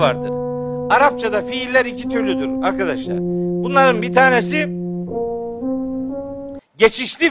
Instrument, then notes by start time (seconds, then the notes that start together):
tuba
0.00 B3
2.03 C4
3.04 F3
5.11 A#3
5.61 C4
6.08 C#4